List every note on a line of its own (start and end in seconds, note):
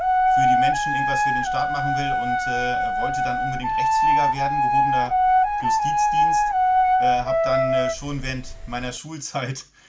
0.00 0.72 F#5
0.72 1.44 G#5
1.44 3.61 F#5
3.61 4.33 A5
4.35 5.07 G#5
5.08 5.43 F#5
5.43 5.61 G#5
5.62 5.79 A5
5.79 6.51 G#5
6.51 7.23 F#5
7.24 7.96 E5